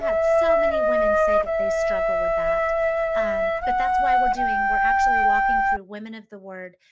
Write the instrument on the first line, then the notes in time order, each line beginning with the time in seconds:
flute
0.00 E5
0.71 D#5
1.45 E5
3.61 F#5
4.35 G5